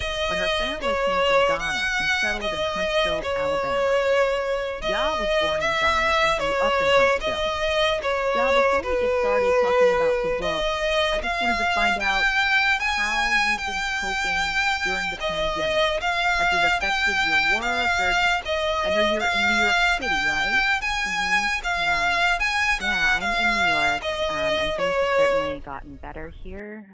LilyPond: \new Staff \with { instrumentName = "violin" } { \time 4/4 \tempo 4 = 75 dis''4 cis''4 fis''4 dis''4 | cis''2 dis''4 e''4 | cis''4 dis''4 cis''4 b'4~ | b'4 dis''4 f''4 g''4 |
gis''4 g''2 dis''4 | f''4 g''4 f''4 dis''4 | f''4 g''4 gis''4 f''4 | gis''8 fis''8 f''4 dis''4 cis''4 | }